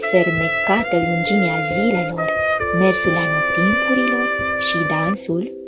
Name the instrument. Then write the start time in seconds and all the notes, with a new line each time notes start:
trumpet
0.02 E5
0.84 F5
2.17 D#5
2.59 D5